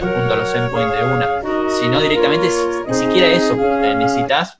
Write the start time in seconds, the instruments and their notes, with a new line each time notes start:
0.00 tuba F#3, clarinet A#4, violin C#5, flute F#5
0.71 tuba C#4, clarinet G#4, flute F5
1.42 tuba D#4, clarinet F#4, violin A#4, flute D#5
2.12 tuba A#3, clarinet F4, flute C#5
2.84 tuba C4, clarinet D#4, violin G#4, flute D#5
3.56 clarinet C#4, tuba C#4, flute F5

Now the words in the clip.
apunto a los endpoints de una. Si no directamente, ni siquiera eso eh, necesitas,